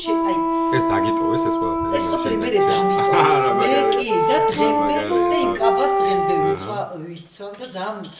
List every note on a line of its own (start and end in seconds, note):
0.00 2.51 E4
2.51 4.03 G4
4.06 4.53 A4
4.53 5.03 D4
5.04 5.55 F4
5.56 6.55 G4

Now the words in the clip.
აი ეს დაგიტოვეს ეს ყველაფერი ეს ყოფილი მე დამიტოვეს მე კი და დღემდე და იმ ხო. კაბას დღემდე ვიცვა ვიცვამ და ძალიან